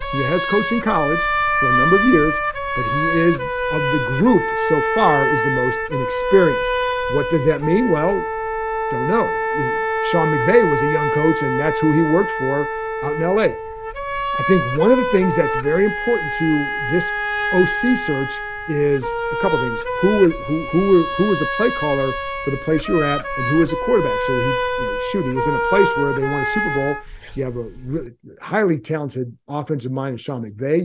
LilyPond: \new Staff \with { instrumentName = "oboe" } { \time 4/4 \tempo 4 = 71 cis''4 d''2 cis''4 | b'4 a'2 b'4~ | b'4 a'2.~ | a'1~ |
a'8 cis''4 b'8 a'8 gis'4.~ | gis'2~ gis'8 ais'4 b'8 | cis''2. dis''8 cis''8 | b'2 ais'4 gis'4 | }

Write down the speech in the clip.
He has coached in college for a number of years, but he is of the group so far is the most inexperienced. What does that mean? Well, don't know. Sean McVay was a young coach, and that's who he worked for out in LA. I think one of the things that's very important to this OC search is a couple things. Who who who who was a play caller for the place you were at, and who was a quarterback? So he, you know, shoot, he was in a place where they won a Super Bowl. You have a really highly talented offensive mind in Sean McVay.